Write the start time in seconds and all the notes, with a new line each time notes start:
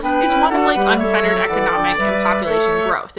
0.00 B3 D4 B4 G5
0.25 C#4 E4
0.49 D4 F#4 A4 F#5
0.74 G3 G4 B4
0.96 A4 C#5 E5
1.22 F#3
1.46 E3 D5 F#5
1.71 D3 G5
1.96 G3 B4 E5
2.45 A3 A4 C#5